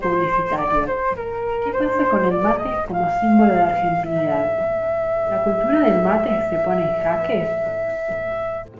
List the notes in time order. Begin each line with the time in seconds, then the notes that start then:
0.01 C5
0.57 D5
0.87 C5
1.16 A#4
1.73 C5
2.30 D5
2.57 D#5
2.92 F5
4.04 E5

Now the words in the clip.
publicitario? ¿Qué pasa con el mate como símbolo de argentinidad? ¿La cultura del mate se pone en jaque?